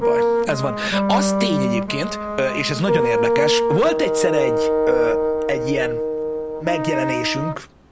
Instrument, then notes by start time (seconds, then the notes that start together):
bassoon
0.00 A#3
0.46 G#3
0.90 G3
1.86 G#3
2.86 A#3
3.81 D#3
6.63 D#4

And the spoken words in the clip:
baj. Ez van. Az tény egyébként, és ez nagyon érdekes, volt egyszer egy, egy ilyen megjelenésünk,